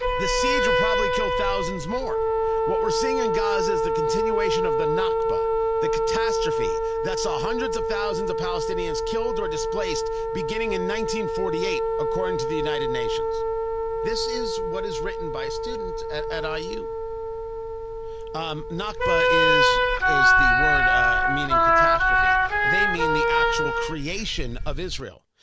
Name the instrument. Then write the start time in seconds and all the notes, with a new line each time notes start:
oboe
0.00 B4
2.00 A4
19.00 B4
20.00 F#4
21.49 E4
21.99 F#4
22.49 G#4
22.98 A#4